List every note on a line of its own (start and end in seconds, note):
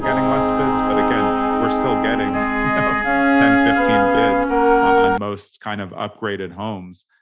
0.00 2.33 G#2
0.00 3.03 C4
0.00 2.32 D#4
0.00 2.31 G#4
2.31 3.03 G#3
2.31 4.46 G#4
2.31 3.03 D#5
3.03 5.17 C#4
3.03 3.75 C#4
3.03 4.46 F5
3.75 4.47 B3
4.47 5.18 A#3
4.47 5.18 A#4
4.47 5.18 F#5